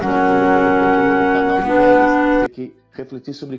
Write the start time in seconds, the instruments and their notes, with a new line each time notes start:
0.00 double bass F#3, clarinet C#4, horn A#4, flute F#5
1.62 double bass B3, clarinet D4, horn B4